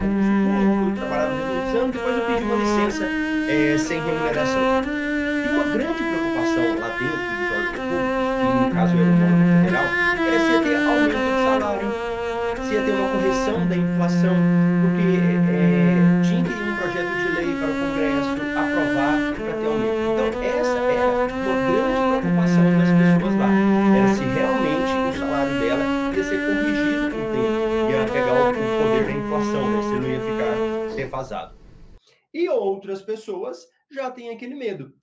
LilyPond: \new Staff \with { instrumentName = "cello" } { \time 4/4 \tempo 4 = 62 g4 c'4 ais8 gis8 dis'4 | ais8 c'8 d'4 e'4 f'4 | c'4 f4 f'8 e'8 d'8 c'8 | ais4 c'4 f2~ |
f4 f'4 cis'4 d'4 | a4 b4 c'4 f4 | g4 c'4 cis'4 d'4 | a4 b8 a8 gis4 a4 | }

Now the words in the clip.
concurso público, trabalhava durante muitos anos, depois eu pedi uma licença é, sem remuneração. E uma grande preocupação lá dentro dos órgãos públicos, e no caso era um órgão federal, era se ia ter aumento de salário, se ia ter uma correção da inflação, porque é, tinha que ir um projeto de lei para o Congresso aprovar para ter aumento. Então, essa era uma grande preocupação das pessoas lá. Era se realmente o salário dela ia ser corrigido com o tempo, ia pegar o, o poder da inflação, né? Se ele não ia ficar defasado. E outras pessoas já têm aquele medo.